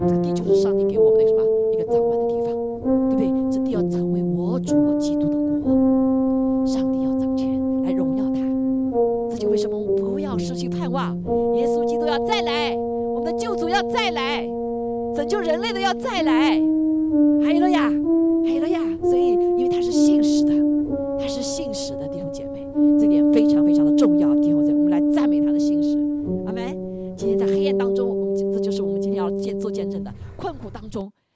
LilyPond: \new Staff \with { instrumentName = "tuba" } { \time 4/4 \tempo 4 = 64 f8 g8 a4 ais4 c'4 | f4 d'4 c'2~ | c'4. ais8 gis8 g8 f4 | ais1~ |
ais4~ ais16 dis'4 d'4 e'8.~ | e'16 f'4 d'4 cis'4.~ cis'16~ | cis'16 d'2.~ d'8. | fis4 g2. | }